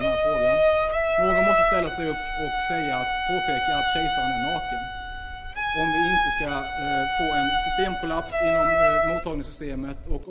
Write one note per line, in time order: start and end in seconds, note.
0.00 0.92 D#5
0.92 1.85 E5
1.86 5.54 F#5
5.54 6.47 G#5
6.47 8.31 F#5
8.31 9.23 E5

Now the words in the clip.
denne spørsmålet. Noen må stille seg opp og si at, påpeke at keiseren er naken. Om vi ikke skal uh, få en systemkollaps innom uh, mottagningssystemet, og